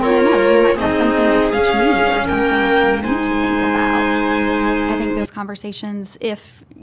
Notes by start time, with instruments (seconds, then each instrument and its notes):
0.00 cello A#3, clarinet F4, viola A#4, violin C#5
0.74 cello C4, clarinet D#4, viola G#4, violin D#5
1.52 clarinet C#4, cello C#4, violin F5
2.26 cello A#3, viola A#4, violin G5
3.03 cello G#3, clarinet D#4, viola C5, violin G#5